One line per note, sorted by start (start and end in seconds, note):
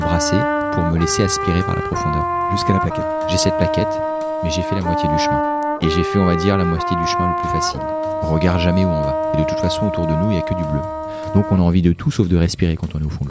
0.00 0.95 D4
0.99 1.93 G4
1.93 2.88 F4
2.88 4.82 D#4
4.84 5.81 D4
5.82 6.77 G4
6.77 7.73 F4
7.74 11.60 D#4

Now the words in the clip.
brasser pour me laisser aspirer par la profondeur. Jusqu'à la plaquette. J'ai cette plaquette, mais j'ai fait la moitié du chemin. Et j'ai fait, on va dire, la moitié du chemin le plus facile. On regarde jamais où on va. Et de toute façon, autour de nous, il n'y a que du bleu. Donc on a envie de tout sauf de respirer quand on est au fond de